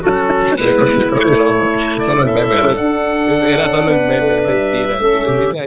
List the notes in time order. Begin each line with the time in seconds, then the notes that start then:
0.00 F#3 C#4 F#4 A4
0.56 G#3 B3 E4 B4
1.12 A3 C#5
1.98 D5
2.20 C#4 E4 A4 E5
2.74 D4 F#5
3.62 C#4
3.86 B3 B4
4.20 A3
4.43 G3 E5
4.99 A3 C#4 A4
5.25 G4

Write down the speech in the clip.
creo, yo creo que no. Es solo el meme, Pero- Era solo el meme, es mentira. Si les Sí, dicen sí.